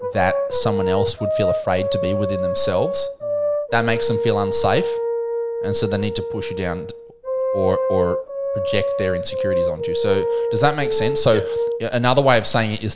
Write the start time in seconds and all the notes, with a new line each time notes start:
0.00 B4
0.13 C#5
0.49 B4
0.61 A#4
1.17 D#5
1.63 C#5
3.19 D5
3.69 A#4
7.23 C5
8.26 C#5
9.29 C5
9.77 A#4
10.78 A4
11.33 A#4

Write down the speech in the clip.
that someone else would feel afraid to be within themselves. That makes them feel unsafe, and so they need to push you down or or project their insecurities onto you. So does that make sense? So another way of saying it is